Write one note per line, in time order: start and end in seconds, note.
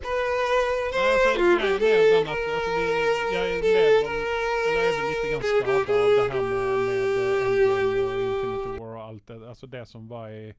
0.03 0.91 B4
0.91 1.36 C5
1.36 1.59 F4
1.60 1.79 G4
1.79 2.24 A4
2.26 3.61 A#4
3.61 4.04 A4
4.04 5.40 A#4
5.41 5.64 G#4
5.64 5.86 G4
5.86 6.31 G#4
6.32 8.78 G4